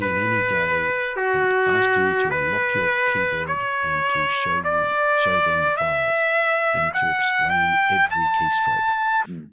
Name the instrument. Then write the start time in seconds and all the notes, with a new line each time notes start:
trumpet
0.01 B4
1.16 F#4
2.30 B4
3.47 C#5
4.64 D5
5.76 E5
6.93 F#5
7.50 G5
8.10 A5